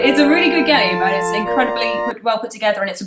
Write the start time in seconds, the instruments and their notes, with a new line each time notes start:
0.00 tuba G3, trombone E4, horn A#4, trumpet G5
0.71 tuba F3, trombone F4, horn A4, trumpet A5
1.45 tuba A#3, horn D5, trumpet A#5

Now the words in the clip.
It's a really good game, and it's incredibly put, well put together, and it's a